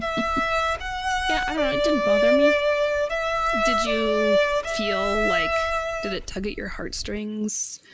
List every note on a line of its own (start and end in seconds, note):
0.00 0.77 E5
0.80 1.57 F#5
1.57 3.09 D5
3.09 3.86 E5
3.86 4.63 D5
4.64 6.17 E5